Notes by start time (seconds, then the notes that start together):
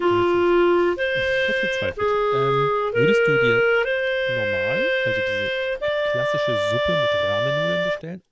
0.00 F4
0.96 C5
1.96 G#4
2.93 A#4
3.84 C5
5.80 D5